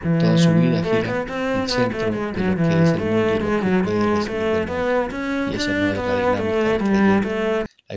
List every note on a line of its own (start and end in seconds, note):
0.03 0.83 E3
0.83 1.04 A3
1.05 1.27 B3
1.28 1.69 C4
1.69 1.90 B3
1.92 2.12 A3
2.12 2.33 G#3
2.37 2.56 F#3
2.56 2.98 E3
2.98 3.41 A3
3.41 3.62 G#3
3.62 3.83 F#3
3.84 4.26 G#3
4.27 4.67 A3
4.67 5.10 B3
5.10 5.53 C#4
5.56 5.95 D4
5.95 6.37 B3
6.37 6.80 A3
6.80 7.22 G3
7.23 7.66 A3